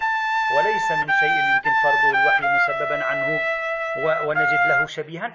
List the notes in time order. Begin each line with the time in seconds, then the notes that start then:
0.00 A5
1.07 G5
1.64 A5
2.13 G5
2.41 F5
2.69 E5
4.34 F5